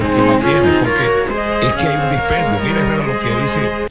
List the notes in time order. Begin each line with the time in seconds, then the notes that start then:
0.00 G#3 C4 D#4 G#4
0.41 C#4 F4
0.63 C4 D#4
0.83 A#3 F4 A#4 C#5
1.06 F#4
1.28 G#3 G#4 C5 D#5
1.71 C#4 C#5 F5
1.97 C4
2.16 A#3 A#4
2.36 G#3
2.58 G3 D#5
3.02 G#3 G#4 C5